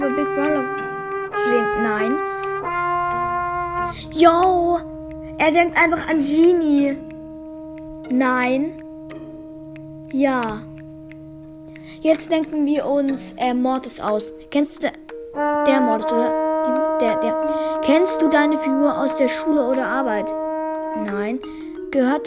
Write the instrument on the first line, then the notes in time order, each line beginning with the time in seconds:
trombone
0.00 G4
1.32 G#4
1.97 G4
2.64 F4
3.96 D#4
15.35 D4
16.00 D#4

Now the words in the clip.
bei Big Brother zu sehen? Nein. Yo! Er denkt einfach an Genie. Nein. Ja. Jetzt denken wir uns äh, Mortis aus. Kennst du de der Mortis, oder? Die, der, der. Kennst du deine Figur aus der Schule oder Arbeit? Nein. Gehört